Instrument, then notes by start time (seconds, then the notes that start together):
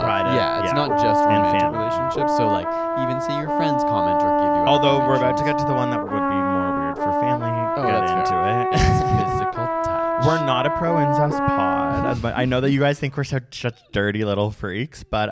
trombone
0.00 E4
0.88 D4
1.72 E4
2.17 D4
2.61 E4
3.45 D4
6.09 C#4
6.96 D4
7.39 E4
7.81 F#4
9.54 E4
10.85 D4
11.31 C#4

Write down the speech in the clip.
apply to- yeah. It's yeah. not just romantic relationships. So like even seeing your friends comment or give you. A. Although we're about to get to the one that would be more weird for family. Oh, get into fair. it. It's physical touch. We're not a pro incest pod. As my, I know that you guys think we're such, such dirty little freaks, but